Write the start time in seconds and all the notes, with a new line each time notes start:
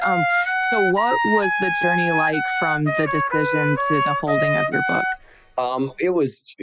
0.00 F5
0.45 F#5
0.96 A#5
1.41 G#5
2.32 F#5
2.85 D#5
3.06 C#5
3.30 B4
3.76 C#5
4.27 D#5
4.71 F#5